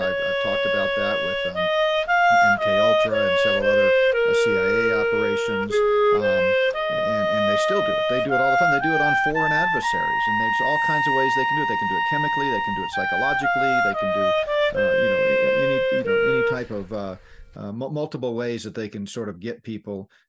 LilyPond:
\new Staff \with { instrumentName = "clarinet" } { \time 4/4 \tempo 4 = 116 cis''2. dis''4 | f''4 dis''4 cis''4 c''4 | ais'2. gis'4 | c''4 dis''2. |
f''4 g''4 a''4 ais''4~ | ais''1~ | ais''4 g''4 f''4 dis''4 | d''8 c''2~ c''8 ais'4 | }